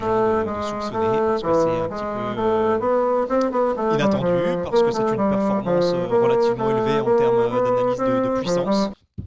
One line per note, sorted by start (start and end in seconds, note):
0.00 0.45 A3
0.45 0.92 G#3
0.92 1.39 A3
1.42 1.89 E3
1.89 2.35 G#3
2.35 2.79 A3
2.79 3.26 B3
3.28 3.51 C4
3.51 3.74 B3
3.76 3.99 A3
3.99 4.20 G3
4.20 4.66 F3
4.71 4.92 A#3
4.92 5.16 A3
5.16 5.63 G3
5.64 6.09 F3
6.09 6.55 A#3
6.57 7.04 A3
7.04 7.49 A#3
7.49 7.96 B3
7.97 8.44 C4
8.44 8.64 F3
8.64 8.88 G3